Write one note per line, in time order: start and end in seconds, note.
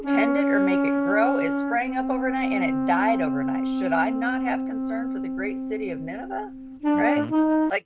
0.00 1.76 C#4
1.76 6.81 C4
6.81 7.25 D4
7.28 7.70 D#4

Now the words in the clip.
tend it or make it grow it sprang up overnight and it died overnight should i not have concern for the great city of nineveh right Mhm. like